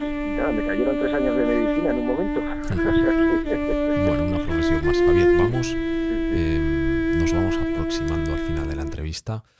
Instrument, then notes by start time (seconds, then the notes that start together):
viola
0.00 D4
2.76 E4
3.45 D4
4.49 E4
4.82 F4
5.52 E4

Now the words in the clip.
y nada, me cayeron tres años de medicina en un momento. o sea que... Bueno, una profesión más. Javier, vamos, sí, sí. eh, nos vamos aproximando al final de la entrevista,